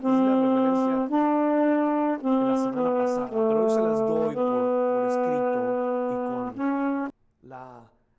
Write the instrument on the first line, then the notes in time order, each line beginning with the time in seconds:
saxophone
0.00 C4
1.09 D4
2.20 C4
2.73 B3
3.28 A3
4.33 B3
6.54 C#4